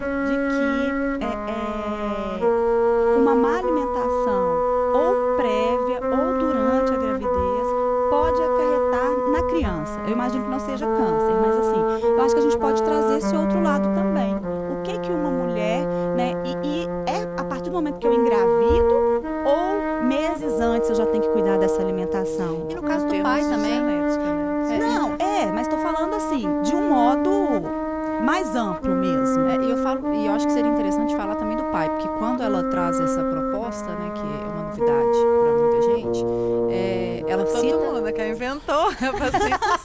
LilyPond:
\new Staff \with { instrumentName = "bassoon" } { \time 4/4 \tempo 4 = 50 cis'4 gis4 ais4 b4~ | b4 c'4 b2 | gis4 a4 ais8 a8 g4 | f2. ais4 |
dis'4 dis2 d'4~ | d'4 dis'4 d'4 dis'4 | c'4 d'4 dis'4 c'4 | gis4 ais4 ais,4 dis4 | }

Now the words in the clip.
de que é, é uma má alimentação, ou prévia ou durante a gravidez, pode acarretar na criança. Eu imagino que não seja câncer, mas assim, eu acho que a gente pode trazer esse outro lado também. O que que uma mulher, né? E, e é a partir do momento que eu engravido ou meses antes eu já tenho que cuidar dessa alimentação? E no caso Em do pai de também. genética, né? É, não, é, mas estou falando assim, de um modo mais amplo mesmo. É, e eu falo, e eu acho que seria interessante falar também do pai, porque quando ela traz essa proposta, né, que é uma novidade para muita gente, é, ela Todo cita mundo né, que inventou é para 100%